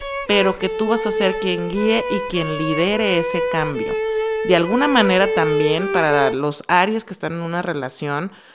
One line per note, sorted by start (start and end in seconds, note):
0.00 0.27 C#5
0.27 0.56 B4
0.59 1.74 A4
1.74 2.32 B4
2.33 2.89 C#5
2.89 3.73 B4
3.73 4.59 A4
4.63 5.19 B4
5.19 5.77 A4
5.77 6.06 G4
6.08 6.35 A4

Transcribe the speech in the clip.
pero que tú vas a ser quien guíe y quien lidere ese cambio. De alguna manera también para los Aries que están en una relación,